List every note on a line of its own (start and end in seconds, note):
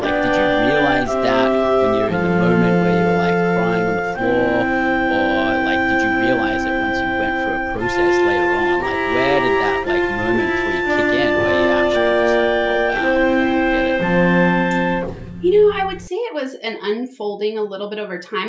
0.00 1.06 B3
0.00 1.05 D4
0.00 1.03 D5
0.00 1.06 G5
1.03 2.09 C4
1.03 2.09 G4
1.03 10.86 C5
1.03 2.10 E5
2.09 4.15 F3
2.09 4.16 A4
2.09 4.14 F5
4.14 7.76 C4
4.14 7.78 E4
4.14 7.77 G5
7.76 8.80 F4
7.76 8.81 F4
7.76 8.81 A5
8.81 9.83 E4
8.81 9.84 G4
8.81 9.84 A#5
9.83 10.34 F4
9.83 12.95 F4
9.83 11.92 A5
10.37 10.84 E4
10.84 11.36 D4
10.84 12.94 D5
11.43 11.92 C4
11.92 12.96 A#3
11.92 14.00 G5
12.98 13.99 C4
12.98 14.01 E4
12.98 15.07 C5
13.99 15.03 F3
13.99 15.04 C4
13.99 15.04 A5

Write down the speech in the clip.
Like did you realize that when you're in the moment where you were like crying on the floor? Or like did you realize it once you went through a process later on? Like where did that like moment for you kick in where you actually just like oh wow like i get it you know, I would say it was an unfolding a little bit over time.